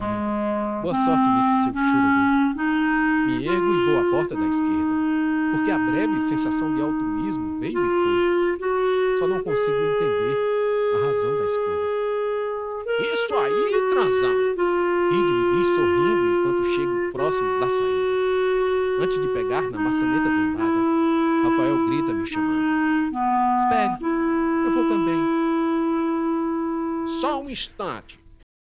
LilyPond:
\new Staff \with { instrumentName = "clarinet" } { \time 4/4 \tempo 4 = 70 gis4 c'4 cis'4 dis'4 | f'4 dis'2.~ | dis'4 f'4 fis'4 gis'4~ | gis'2. ais'8 gis'8 |
fis'4 f'2. | fis'2. dis'4 | e'2 dis'4 b4 | e'1 | }